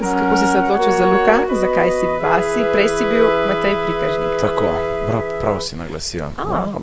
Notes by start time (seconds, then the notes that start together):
0.00 F#3 C#4 A#4 F#5
0.72 A#3 F#4 C#5
1.47 B3 B4 D#5
2.18 E3 G#4 E5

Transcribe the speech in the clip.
kako si se odločil za Luka, zakaj si Basi, prej si bil Matej Prikažnik. Tako, prav, prav si naglasil. Oh,